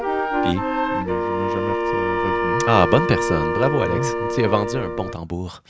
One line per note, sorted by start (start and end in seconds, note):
0.00 0.30 D#4
0.00 0.26 G4
0.00 0.51 A#4
0.00 0.54 G5
0.30 0.54 D4
0.30 0.54 F4
0.52 1.04 C4
0.52 1.04 D#4
0.52 1.04 C5
0.52 1.07 A5
1.04 5.14 A#3
1.04 5.14 F4
1.04 5.16 D5
1.04 5.16 A#5